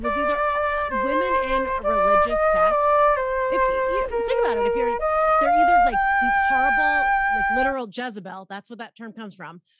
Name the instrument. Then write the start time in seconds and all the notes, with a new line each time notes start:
flute
0.03 D5
0.90 C5
1.83 D5
2.29 D#5
2.71 D5
3.16 C5
4.10 A#4
4.99 D#5
5.45 F5
5.91 G5